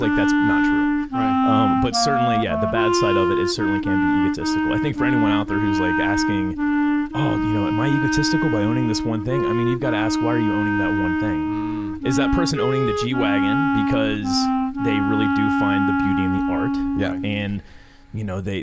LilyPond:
\new Staff \with { instrumentName = "clarinet" } { \time 4/4 \tempo 4 = 110 d'2 c'4. ais8~ | ais8 a8 f'4. dis'8 d'4 | dis'4 d'4 dis'2 | d'4 dis'2.~ |
dis'4 f'4 dis'2~ | dis'2 cis'4 gis'4 | cis'2 c'4 cis'4~ | cis'1 | }